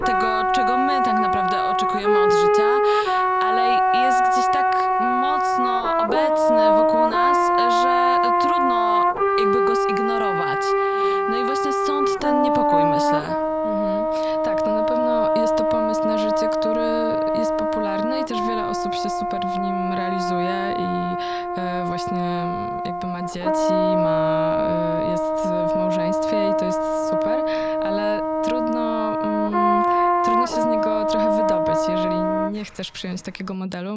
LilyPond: \new Staff \with { instrumentName = "trombone" } { \time 4/4 \tempo 4 = 59 fis'2 gis'4 fis'4~ | fis'4.~ fis'16 e'16 dis'4 f'4~ | f'4 g'2. | d'4 dis'2.~ |
dis'2 f'2~ | f'2. dis'4~ | dis'1~ | dis'4 f'4 dis'2 | }